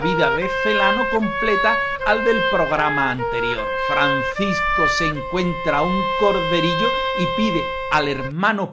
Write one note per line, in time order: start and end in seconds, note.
0.00 0.39 A#4
0.40 1.19 C5
1.21 1.99 C#5
1.99 2.75 C5
2.75 3.15 G#4
3.18 3.56 A#4
3.56 4.35 C5
4.35 5.14 D5
5.15 8.30 C5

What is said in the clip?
vida de Celano completa al del programa anterior. Francisco se encuentra un corderillo y pide al hermano